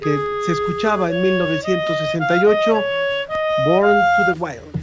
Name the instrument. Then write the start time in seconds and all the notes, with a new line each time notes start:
clarinet
0.01 G#4
1.09 C#5
1.63 D#5
2.18 F5
2.45 D#5
2.72 C#5
3.28 D#5
3.81 F5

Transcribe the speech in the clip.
que se escuchaba en 1968, Born to the Wild.